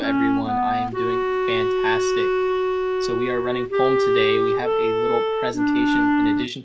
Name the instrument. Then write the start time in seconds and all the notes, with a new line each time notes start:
clarinet
0.00 C#4
0.44 B3
0.91 F#4
3.69 G4
4.62 A4
5.53 D4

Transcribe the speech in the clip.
everyone. I am doing fantastic. So we are running Pulm today. We have a little presentation in addition